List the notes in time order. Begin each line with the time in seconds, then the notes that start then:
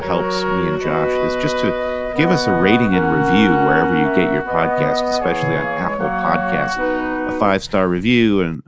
0.00 F#3 F#4 A#4 C#5
0.80 B2 B4 D#5
2.12 B3 F#4
2.88 A#3 C#4 F#5
4.03 E5
4.43 B3 D#5
5.19 E3 G#4 C#5
5.59 A#3
5.78 G#3
5.97 F#3 A#3 F#4
6.73 B2 D#4 B4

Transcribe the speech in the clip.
helps me and Josh is just to give us a rating and review wherever you get your podcast, especially on Apple Podcasts. A five star review and